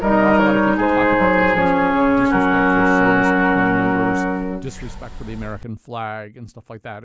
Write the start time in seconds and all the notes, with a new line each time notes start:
0.00 G3 D#4 A#4 D#5
0.38 C#5
0.76 G#3 G#4 C5
1.19 F#3
1.54 F3 C#4 C#5
1.92 C#3
2.29 F#3 F#4 A#4